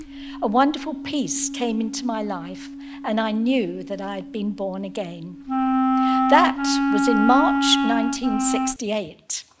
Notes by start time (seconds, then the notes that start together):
0.00 C#4
5.46 C4
6.54 C#4
8.18 C4